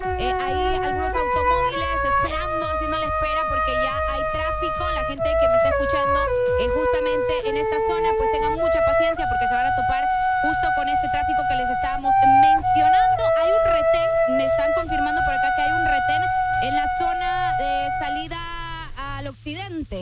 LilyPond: \new Staff \with { instrumentName = "flute" } { \time 4/4 \tempo 4 = 105 fis'2 b'4 cis''4 | dis''1~ | dis''4 e''4 cis''4 b'4~ | b'4 a'2 e''4 |
fis''1~ | fis''4 g''4 fis''4 e''4~ | e''2 fis''2~ | fis''1 | }